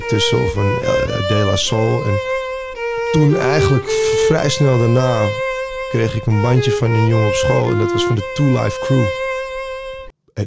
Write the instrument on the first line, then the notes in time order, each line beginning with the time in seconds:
violin
0.00 A#4
0.55 B4
0.82 C5
1.07 D5
1.66 C5
2.74 A#4
3.29 G4
3.86 A4
4.36 C5
6.30 A#4
6.55 G#4
6.83 A#4
7.09 C5
7.64 F4
8.16 C5